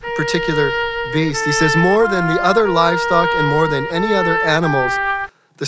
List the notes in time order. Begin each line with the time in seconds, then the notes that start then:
0.02 A#4
1.32 A4
1.99 F4
2.63 A#4
3.93 A4
4.61 G4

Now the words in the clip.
particular beast. He says, More than the other livestock and more than any other animals the